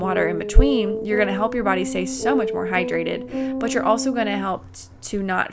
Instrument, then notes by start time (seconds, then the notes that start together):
tuba
0.00 G#3
0.53 A3
1.10 B3
1.63 C4
2.20 A3
2.74 B3
3.31 C4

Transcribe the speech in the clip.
water in between, you're going to help your body stay so much more hydrated, but you're also going to help t- to not